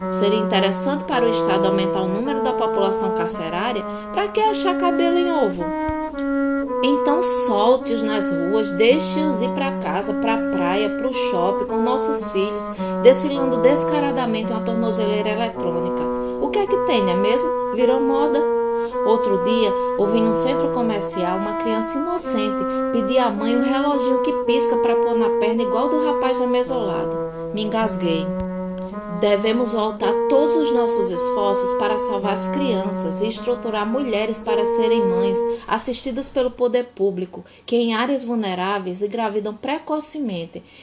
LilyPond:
\new Staff \with { instrumentName = "bassoon" } { \time 4/4 \tempo 4 = 54 fis4 e4 a4 gis4 | cis'4 dis'8 cis'8 b4 cis'4 | fis4 cis'4 b8 a8 gis8 fis8 | e4 fis4 b,4 b4 |
ais4 b4 e4 e'4 | c'4 cis'8 b8 ais4 b4 | e4 fis4 gis4 ais4 | b4 fis4 gis4 ais4 | }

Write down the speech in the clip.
Seria interessante para o Estado aumentar o número da população carcerária para que achar cabelo em ovo? Então solte-os nas ruas, deixe-os ir para casa, para a praia, para o shopping com nossos filhos, desfilando descaradamente uma tornozeleira eletrônica. O que é que tem, não é mesmo? Virou moda. Outro dia, ouvi em um centro comercial uma criança inocente pedir à mãe um reloginho que pisca para pôr na perna igual do rapaz da mesa ao lado. Me engasguei. Devemos voltar todos os nossos esforços para salvar as crianças e estruturar mulheres para serem mães, assistidas pelo poder público, que em áreas vulneráveis engravidam precocemente